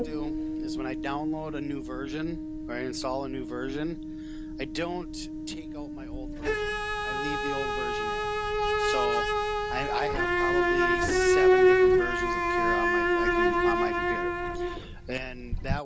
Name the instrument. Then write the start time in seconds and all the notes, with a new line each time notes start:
cello
0.00 D#4
6.45 G#4
10.16 F4
11.09 F#4
11.98 F4